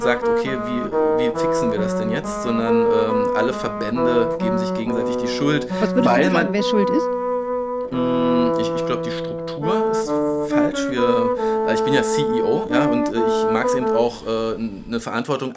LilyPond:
\new Staff \with { instrumentName = "bassoon" } { \time 4/4 \tempo 4 = 137 b8 ais8 gis4 dis4 e4 | fis4 gis4 ais4 b4 | gis4 e4 fis4 b,4~ | b,4 fis2 b4~ |
b2 e2~ | e2 a4 d4 | d'8 cis'8 b4 a2~ | a4 d'4 a4 b8 a8 | }